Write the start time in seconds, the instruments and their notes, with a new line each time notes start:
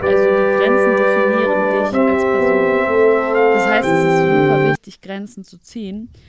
0.00 tuba G3, trombone G4, horn B4, trumpet D5
1.45 trombone D4
1.91 tuba C4, trombone C4, horn G4, trumpet E5
2.38 tuba B3
2.86 tuba A3, horn A4
3.34 trumpet F5
3.80 tuba E3, horn G4, trumpet G5
4.29 tuba D3